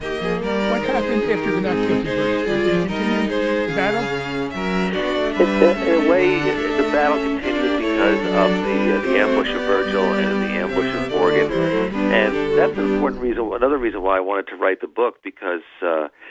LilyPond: <<
  \new Staff \with { instrumentName = "violin" } { \time 4/4 \tempo 4 = 146 dis''4 d''4 c''4 ais'4 | gis'4 c''4 d''4 dis''4 | c''4 f''2 e''4 | d''4 e''2 fis''4 |
e''2 d''4 cis''4 | d''4 b'4 c''4 d''4~ | d''2 e''4 d''4 | c''4 b'4 a'4 g'4 | }
  \new Staff \with { instrumentName = "violin" } { \time 4/4 g'8 gis'8 ais'4. gis'4 g'8 | dis'4 gis'2 ais'4 | gis'2. ais'4 | fis'4 b'4 a'2~ |
a'2 f'8 g'8 a'4~ | a'4. g'4 fis'8 g'4~ | g'2.~ g'8 fis'8 | e'4 d'8 g'4 fis'8 d'4 | }
  \new Staff \with { instrumentName = "viola" } { \time 4/4 ais4. dis'2~ dis'8 | c'4 dis'4 f'4 dis'4~ | dis'4 cis'2. | d'2 cis'4 d'4~ |
d'4 cis'4 d'4 e'4 | d'2 c'4 b4~ | b2 c'8 b8 a4 | g8 a8 b8. c'16 d'8 a8 b4 | }
  \new Staff \with { instrumentName = "cello" } { \time 4/4 dis8 f8 g4 gis4 dis4 | gis,4 gis4 g8 f8 g4 | gis4 cis2 fis4 | b8 a8 g4 a4 d4 |
a2 ais4 a8 g8 | fis4 g4 a4 b4 | g2 c4 d4 | e8 fis8 g4 d4 g4 | }
>>